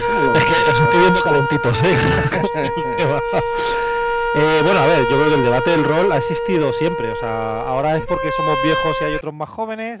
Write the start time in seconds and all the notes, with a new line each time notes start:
0.00 A#4
1.72 A4
2.32 A#4
8.07 C5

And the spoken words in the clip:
lo Es que estoy viendo calentitos, ¿eh? ¿eh? bueno, a ver, yo creo que el debate del rol ha existido siempre. O sea, ahora es porque somos viejos y hay otros más jóvenes.